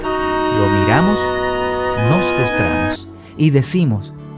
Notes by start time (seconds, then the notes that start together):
0.00 D#4 F#4 D#5 A#5
1.00 B3
1.97 F4 G#5
2.48 D#4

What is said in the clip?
Lo miramos, nos frustramos y decimos,